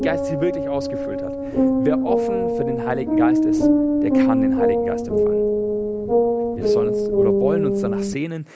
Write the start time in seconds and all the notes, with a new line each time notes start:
0.00 C#4
1.55 C4
2.05 A#3
3.06 D#4
3.60 D4
4.09 C4
4.57 A#3
5.09 G#3
6.08 A#3
6.61 G#3
7.11 G3